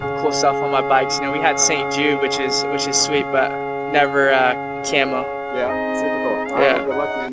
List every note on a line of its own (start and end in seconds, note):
0.00 4.86 C#3
0.00 5.67 C#4
0.00 7.29 G#4
0.00 5.67 F5
4.86 5.66 C#4
5.66 6.47 C4
5.66 6.49 D#4
5.66 6.45 D#5
6.45 7.28 C#4
6.45 6.87 C#4
6.45 6.85 F5
6.87 7.27 D#4
6.87 7.29 F#5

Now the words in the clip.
cool stuff on my bikes. You know, we had St. Jude, which is which is sweet, but never uh, camo. Yeah. Super cool. All right. Yeah. Well, good luck, man.